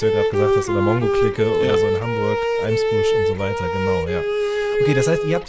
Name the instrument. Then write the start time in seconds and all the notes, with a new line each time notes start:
violin
0.00 A4
0.33 G4
0.67 F4
1.00 G4
1.36 A4
2.01 A#4
2.67 A4
3.38 A#4
4.06 G#4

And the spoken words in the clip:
du ja gerade gesagt hast, oder Mongo-Clique oder Ja. so in Hamburg, Eimsbusch und so weiter, genau, ja. Okay, das heißt, ihr habt